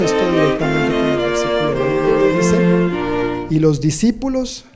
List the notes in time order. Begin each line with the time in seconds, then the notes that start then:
0.00 C4 D#4 A4 D#5
0.30 G4
0.56 A3 C4 F4 F5
0.89 D#5
1.13 A#3 D5
1.73 D#3 G4 C5
2.05 A3
2.18 G3
2.33 F3 A3 F4
2.91 A#2 D4 A#4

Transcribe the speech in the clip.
esto directamente con el versículo 20 que dice, y los discípulos